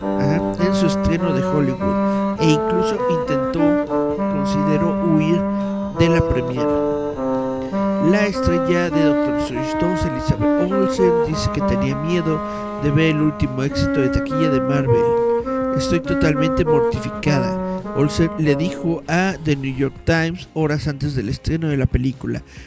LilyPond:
\new Staff \with { instrumentName = "bassoon" } { \time 4/4 \tempo 4 = 101 g,4 g4 fis4 g4 | a4 b8 c'8 d'8 d8 g4~ | g2 e4 d4 | c4 g4 c'4 d'4 |
dis'4. d'8 c'8 ais8 gis8 g8 | gis2. cis'4 | c'4 ais4 c'4 cis'8 c'8 | ais8 gis8 fis4 gis4 cis4 | }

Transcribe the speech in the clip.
en su estreno de Hollywood e incluso intentó, consideró huir de la premiere. La estrella de Doctor Strange 2, Elizabeth Olsen, dice que tenía miedo de ver el último éxito de taquilla de Marvel. Estoy totalmente mortificada. Olsen le dijo a The New York Times horas antes del estreno de la película,